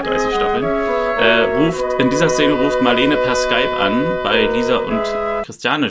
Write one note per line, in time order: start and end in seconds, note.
0.00 0.33 C4
0.00 1.16 G#4
0.00 0.60 D#5
0.00 0.29 G#5
0.29 0.61 G#3
0.29 0.58 F#5
0.60 0.85 C#4
0.60 1.71 C#5
0.60 1.75 E5
0.85 1.14 B3
1.15 1.72 A#3
1.15 4.86 F#4
1.71 4.30 B3
1.71 5.43 B4
1.71 4.87 D#5
4.30 4.87 A#3
4.86 5.44 G#3
4.86 5.43 G#4
4.86 5.44 E5